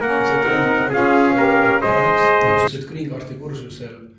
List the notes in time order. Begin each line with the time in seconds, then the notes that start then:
0.00 A#3 C#4 A#4 F#5
0.44 C4 D#4
0.89 C#4 F4 G#4 F5
1.35 G4 A#4
1.81 G#3 G#4 C5 D#5